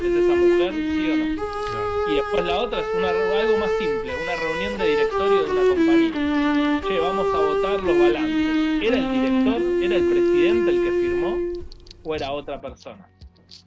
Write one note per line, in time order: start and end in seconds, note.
0.00 0.68 F4
0.68 1.37 D#4
1.37 2.72 G#4
2.72 4.08 A4
4.08 4.76 B4
4.78 5.10 A4
5.10 5.45 G4
5.47 5.76 F#4
5.76 6.10 E4
6.13 6.82 D4
6.82 7.84 G4
7.85 8.14 F4
8.14 8.82 D#4
8.86 9.54 C4
9.55 11.60 F4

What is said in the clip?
¿Es esa mujer? ¿Sí o no? Claro. Y después la otra es una, algo más simple, una reunión de directorio de una compañía. Che, vamos a votar los balances. ¿Era el director? ¿Era el presidente el que firmó? ¿O era otra persona?